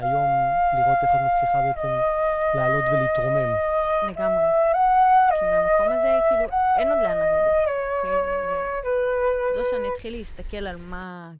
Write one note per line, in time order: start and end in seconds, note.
0.00 1.75 F5
1.75 4.11 D#5
4.15 4.73 E5
4.73 5.30 F#5
5.30 5.87 D#5
5.87 6.46 E5
6.49 6.78 F#5
6.78 7.07 E5
7.07 7.66 D#5
7.66 8.83 C#5
8.83 10.01 B4